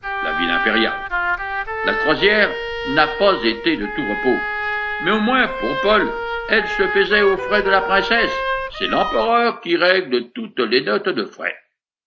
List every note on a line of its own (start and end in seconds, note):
0.02 1.09 G4
1.09 1.37 F4
1.37 1.65 G4
1.66 2.17 A4
2.17 3.81 A#4
3.82 5.45 G#4
5.45 5.99 C5
5.99 6.53 A#4
6.55 7.09 G#4
7.09 7.36 C#5
7.37 7.64 B4
7.64 8.15 A#4
8.15 8.69 C5
8.73 9.28 D#5